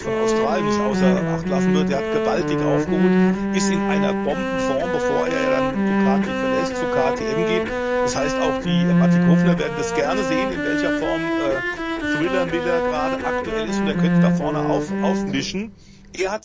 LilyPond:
\new Staff \with { instrumentName = "cello" } { \time 4/4 \tempo 4 = 125 a4 gis4 fis8 e8 fis4 | a4 d4 fis4 g4~ | g4 c'4 b4 c'4 | g4 c'4 b4 a4 |
b4 c'4 f2 | ais4 c'4 d'4 e'4 | f'8 e'8 d'8 c'8 b4 c'8 b8 | a8 g8 f4 d4 g4 | }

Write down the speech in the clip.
von Australien nicht außer Acht lassen wird. Der hat gewaltig aufgeholt, ist in einer Bombenform, bevor er ja dann Ducati verlässt, zu KTM geht. Das heißt, auch die äh, Matik Hofner werden das gerne sehen, in welcher Form äh, Thriller Miller gerade aktuell ist und er könnte da vorne auf aufmischen. Er hat